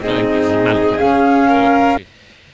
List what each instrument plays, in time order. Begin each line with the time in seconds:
0.00 double bass C4, clarinet D#4, violin G#4, flute D#5
0.97 clarinet C#4, double bass C#4, flute F5
1.47 violin A#4